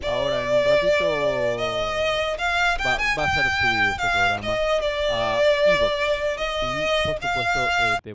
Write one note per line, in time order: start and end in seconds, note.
0.02 1.57 D5
1.57 2.37 D#5
2.38 2.78 F5
2.78 2.98 G5
2.98 3.18 G#5
3.18 3.98 G5
3.98 4.38 F5
4.42 4.81 D#5
4.81 6.37 D5
6.37 7.17 D#5
7.21 7.99 F5